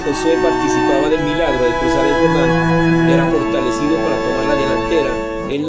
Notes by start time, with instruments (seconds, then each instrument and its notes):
0.00 cello D#4, violin F#4 A5, viola F#4
1.09 cello E4, viola E4, violin B4 G#5
2.22 cello E3
3.29 cello A3, violin C#5 A5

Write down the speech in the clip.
Josué participaba del milagro de cruzar el Jordán, era fortalecido para tomar la delantera en